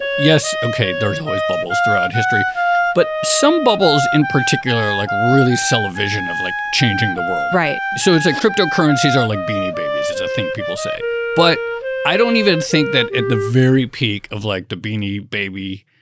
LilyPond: \new Staff \with { instrumentName = "clarinet" } { \time 4/4 \tempo 4 = 142 cis''4 dis''4 cis''4 dis''4 | f''4 fis''4 f''4 dis''4~ | dis''4 f''4 g''4 gis''4 | f''4 g''4 gis''2 |
g''4 f''4 g''4 gis''4 | g''4 f''4 dis''4 d''4 | c''4 d''8 dis''8 ais'2 | c''2 ais'4 g'4 | }